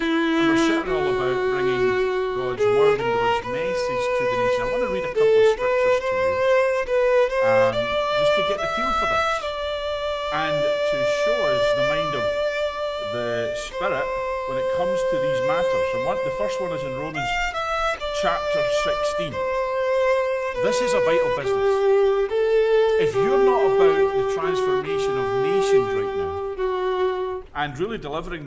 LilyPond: \new Staff \with { instrumentName = "violin" } { \time 4/4 \tempo 4 = 70 e'4 fis'2 gis'8 ais'8 | b'2 a'8 b'8 c''4 | b'8 c''8 d''4 e''4 d''4~ | d''1 |
c''1 | f''8 e''8 d''4. c''4. | b'4 g'4 a'4 g'4~ | g'8 fis'8 g'2 fis'4 | }